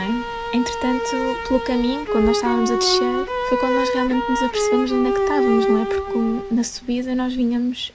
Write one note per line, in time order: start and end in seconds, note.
0.00 2.05 A#4
2.06 2.45 G#4
2.45 3.27 F#4
3.27 4.09 B4
4.12 4.53 A#4
4.53 4.88 G#4
4.88 6.53 G4